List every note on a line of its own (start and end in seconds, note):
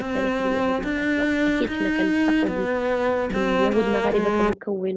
0.00 0.82 C4
0.83 1.66 D4
1.67 2.47 D#4
2.47 3.29 B3
3.33 3.72 C4
3.72 4.12 A#3
4.12 4.53 G#3